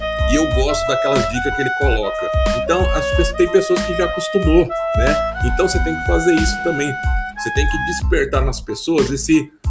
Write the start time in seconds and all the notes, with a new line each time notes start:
0.00 D#5
0.66 E5
1.33 F#5
2.01 D#5
2.66 C#5
3.32 D#5
4.68 E5
5.33 F#5
7.34 G#5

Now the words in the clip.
e eu gosto daquelas dicas que ele coloca. Então, as pessoas, tem pessoas que já acostumou, né? Então você tem que fazer isso também. Você tem que despertar nas pessoas esse